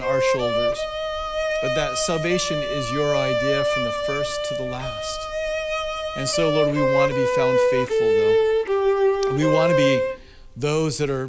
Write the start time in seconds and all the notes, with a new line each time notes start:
0.00 C5
0.38 D5
0.75 D#5
2.29 D5
4.80 D#5
6.32 D5
6.75 C5
7.10 B4
7.88 A4
8.66 G4
9.40 C5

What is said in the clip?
our shoulders, but that salvation is your idea from the first to the last. And so, Lord, we want to be found faithful, though. We want to be those that are